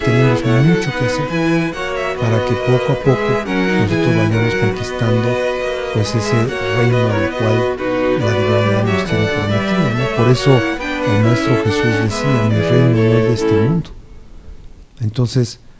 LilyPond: <<
  \new Staff \with { instrumentName = "violin" } { \time 4/4 \tempo 4 = 139 e''4 fis''2 gis''4 | fis''8 e''8 dis''2 e''4 | fis''4 gis''4 fis''4 dis''4~ | dis''2~ dis''8 e''8 fis''4 |
dis''8 cis''8 dis''4 b'4 d''4~ | d''8 e''8 fis''4 e''2 | fis''4 g''8 fis''8 e''4 fis''4 | e''4 d''4 cis''4 a'4 | }
  \new Staff \with { instrumentName = "violin" } { \time 4/4 gis'4 cis''8 a'8 b'2 | cis''4 b'2. | ais'4 gis'8 b'8 ais'4 b'4~ | b'2. cis''4 |
b'8 ais'16 b'4~ b'16 fis'4 b'4~ | b'8 cis''8 d''2 cis''8 b'8 | cis''4 b'4. a'4. | b'4 gis'4 a'4 e'4 | }
  \new Staff \with { instrumentName = "viola" } { \time 4/4 e'2 dis'4 e'4 | fis'2. gis'4 | cis'8 dis'8 e'4 fis'2~ | fis'2 gis'4 fis'4~ |
fis'8 e'8 fis'4 dis'4 fis'4 | g'4 a'4 b'4 a'8 g'8 | fis'8 e'8 d'4 e'4 d'8 cis'8 | b4 e'2 cis'4 | }
  \new Staff \with { instrumentName = "cello" } { \time 4/4 cis'8 b8 a8 fis8 b4 e4 | ais4 b4 ais4 gis4 | fis4 e4 dis8 fis8 b4~ | b4 ais4 gis4 ais4 |
b2 b,4 b8 a8 | g8 fis8 e8 d8 g4 a4 | ais4 b4 cis'4 d'4 | gis4 e4 a4 a,4 | }
>>